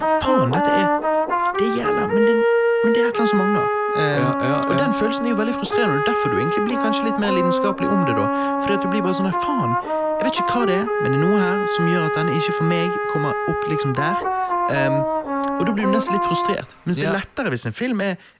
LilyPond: \new Staff \with { instrumentName = "trombone" } { \time 4/4 \tempo 4 = 116 dis'8 c'8 d'4 dis'8 f'8 g'8 gis'8 | ais'2 gis'2 | cis'2. gis'4~ | gis'4 cis'4 c'4 cis'4~ |
cis'2 f'4 dis'4 | f'8 g'8 gis'2.~ | gis'2. f'8 fis'8 | f'8 dis'4 cis'4 c'8 f'4 | }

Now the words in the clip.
Faen, dette er Det gjelder, men det, men det er et eller annet som mangler. Um, Ja, ja, Og den følelsen er jo veldig frustrerende, og er derfor du egentlig blir kanskje litt mer lidenskapelig om det. da Fordi at du blir bare sånn her, faen, jeg vet ikke hva det er, men det er noe her som gjør at denne ikke for meg kommer opp liksom der. Um, og da blir du nesten litt frustrert. Mens det er lettere hvis en film er